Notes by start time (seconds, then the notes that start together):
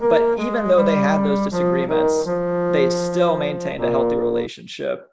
0.00 A#3
0.36 G#3
0.75 G3
1.51 F3
1.87 D#3
2.24 F3
3.77 A#2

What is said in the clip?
But even though they had those disagreements, they still maintained a healthy relationship.